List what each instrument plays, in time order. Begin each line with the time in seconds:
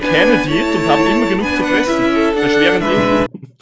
0.00 cello B3, viola D4, violin B4 G#5
0.46 cello A3, viola E4, violin C#5 A5
1.39 cello B3, viola D4, violin B4 G#5
1.62 violin F#5
1.87 cello C#4, viola E4, violin E5
2.14 violin A4
2.33 cello D4, viola D4, violin F#5
2.80 cello G#3, violin B4 E5